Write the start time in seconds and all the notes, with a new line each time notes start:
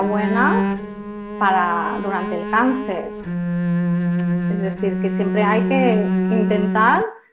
0.00 G3
0.76 G#3
3.25 F3
4.76 F#3